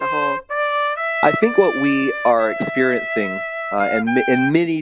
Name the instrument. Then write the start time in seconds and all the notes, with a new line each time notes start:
trumpet
0.00 C5
0.49 D5
0.96 E5
1.41 D5
2.37 E5
3.79 F5
4.06 G5